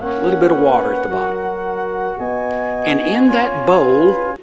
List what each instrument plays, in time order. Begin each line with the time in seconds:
0.00 tuba A#3, trombone C#4, horn C#5, flute F#5
0.54 horn B4
1.07 tuba F#3, trombone F#4, horn A#4
2.18 tuba B3, horn D#5, flute G#5
3.27 tuba C#4, trombone F4, horn C#5
3.80 horn B4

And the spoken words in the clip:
a little bit of water at the bottom. And in that bowl,